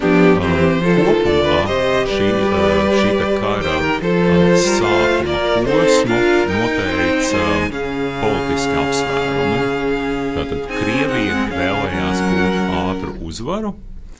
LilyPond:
<<
  \new Staff \with { instrumentName = "violin" } { \time 4/4 \tempo 4 = 146 g'4 c''2 d''4 | dis''4 d''2.~ | d''8. g''4 c''2 f''16~ | f''8. d''4 c''4 f''4 g''16~ |
g''4.~ g''16 gis''4 f''4~ f''16~ | f''1~ | f''2 gis''4 fis''4 | f''4 fis''2. | }
  \new Staff \with { instrumentName = "violin" } { \time 4/4 d'4 g'4 a'4. b'8 | c''4 b'2.~ | b'8. c''8 ais'8 a'4. ais'8 c''16~ | c''8. ais'4 a'4 ais'4~ ais'16~ |
ais'8. c''2 gis'4~ gis'16~ | gis'1~ | gis'1~ | gis'4 ais'2. | }
  \new Staff \with { instrumentName = "viola" } { \time 4/4 b4 c'4 f'2 | g'1~ | g'4.~ g'16 f'2~ f'16~ | f'4.~ f'16 dis'4 f'4 dis'16~ |
dis'2~ dis'8. cis'4~ cis'16~ | cis'1~ | cis'2 dis'8 cis'8 dis'8 c'8 | cis'1 | }
  \new Staff \with { instrumentName = "cello" } { \time 4/4 f4 e4 f8 dis8 d4 | c4 g2.~ | g8. dis4 f4. g8 a16~ | a8. ais4 c'4 d'4 dis'16~ |
dis'8. c'4 gis4 cis4~ cis16~ | cis1~ | cis2 c'4. gis8 | cis'8 cis8 fis2. | }
>>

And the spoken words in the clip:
Um, kopumā šī, uh, šī kara sākuma posmu noteica politiski apsvērumi. Tātad Krievija vēlējās gūt ātru uzvaru,